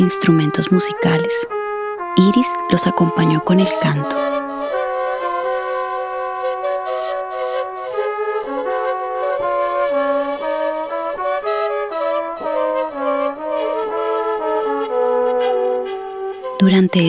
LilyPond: \new Staff \with { instrumentName = "trombone" } { \time 4/4 \tempo 4 = 121 g'4. gis'8 ais'4 gis'4 | f'2. dis'4 | cis'4. fis'4 f'8 fis'4~ | fis'1 |
gis'4 cis'8 fis'4. f'4 | cis'4 dis'4 e'8 fis'8 gis'4 | e'4 dis'4 cis'4 dis'4 | e'4 dis'8 cis'8 b2 | }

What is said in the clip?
instrumentos musicales. Iris los acompañó con el canto. Durante